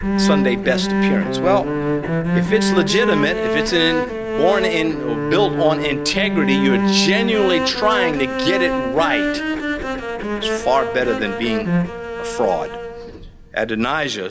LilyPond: \new Staff \with { instrumentName = "cello" } { \time 4/4 \tempo 4 = 147 g4. fis8 g4 c4 | d4 e8 f8 g4 gis4 | a4 b4 a2 | d2. g4~ |
g2 c'4 b4 | c'2 d'4 dis'8 d'8 | c'8 ais8 gis8 a8 ais4 c'8 ais8 | a8 f8 ais2. | }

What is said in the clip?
Sunday best appearance? Well, if it's legitimate, if it's in, born in or built on integrity, you're genuinely trying to get it right. It's far better than being a fraud. Adonijah